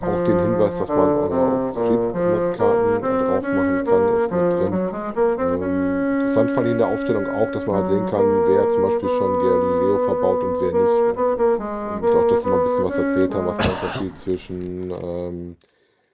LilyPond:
\new Staff \with { instrumentName = "bassoon" } { \time 4/4 \tempo 4 = 140 f2 d4 c4 | ais,4 f4 ais4 c'4 | cis'4 ais4 f4 fis8 gis8 | ais8 c'8 cis'2.~ |
cis'2 fis4 ais4~ | ais4 b2.~ | b4 ais4 b8 ais8 gis4 | ais4 b4 cis'4 gis4 | }